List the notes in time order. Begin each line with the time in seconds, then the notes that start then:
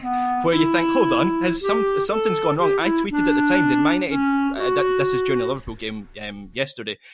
0.00 B3
0.48 E4
1.60 G4
2.07 A4
2.59 G4
2.80 E4
3.10 D4
4.06 C#4
4.56 F#4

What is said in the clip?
where you think, "Hold on, has some something's gone wrong?" I tweeted at the time, "Did Man United?" Uh, that, this is during the Liverpool game um, yesterday.